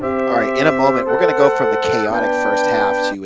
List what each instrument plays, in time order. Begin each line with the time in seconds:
0.00 tuba C4, trombone G4, horn C5, trumpet E5
1.05 tuba A3, trombone A4, trumpet F#5
2.08 tuba B3, trombone D4, horn B4, trumpet G5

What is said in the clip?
All right, in a moment, we're going to go from the chaotic first half to